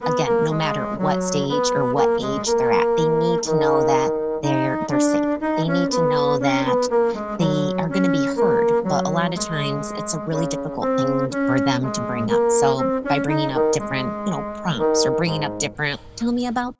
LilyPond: \new Staff \with { instrumentName = "bassoon" } { \time 4/4 \tempo 4 = 122 b8 ais8 gis4 fis4 b4 | ais8 gis8 ais2 dis4~ | dis4 dis'4 d'4 dis'8 cis'8 | b4 cis'8 b8 ais8 gis8 fis4 |
cis'4 ais4 fis4 gis4~ | gis4 cis4 c'4 cis'4 | gis4 ais4 c'8 cis'8 dis'8 dis8 | gis2 dis4 gis,4 | }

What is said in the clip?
Again, no matter what stage or what age they're at, they need to know that they're, they're safe. They need to know that they are going to be heard, but a lot of times it's a really difficult thing for them to bring up. So by bringing up different, you know, prompts or bringing up different, tell me about